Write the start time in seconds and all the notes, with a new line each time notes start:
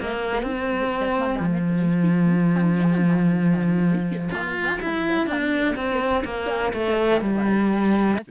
0.00 A#3
0.42 C4
1.39 F3
4.31 F4
4.81 E4
5.26 D4
5.75 C4
6.24 A#3
6.73 A3
7.21 G3